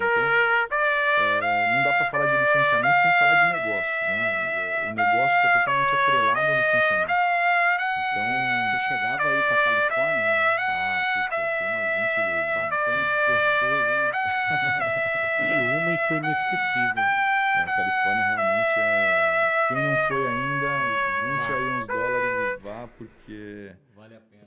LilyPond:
\new Staff \with { instrumentName = "trumpet" } { \time 4/4 \tempo 4 = 85 ais'4 d''4 f''4 d''4 | f''4 e''2 f''4 | cis''4 dis''4 f''4 fis''4~ | fis''4 d''4 e''4 fis''4 |
e''2 d''2 | fis''4 e''2 fis''4 | g''4 fis''4 e''2 | dis''8 cis''2~ cis''8 b'4 | }